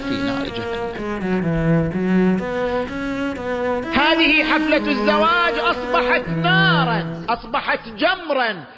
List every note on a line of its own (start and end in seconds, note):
0.00 0.46 C#4
0.46 0.94 A#3
0.97 1.21 G#3
1.21 1.42 F#3
1.42 1.90 E3
1.93 2.39 F#3
2.39 2.87 B3
2.88 3.36 C#4
3.36 3.83 B3
3.83 4.30 E4
4.30 4.78 D#4
4.78 5.26 G#3
5.26 5.73 A#3
5.73 6.21 B3
6.26 7.22 E3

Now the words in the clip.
في نار جهنم. هذه حفلة الزواج أصبحت نارا أصبحت جمرا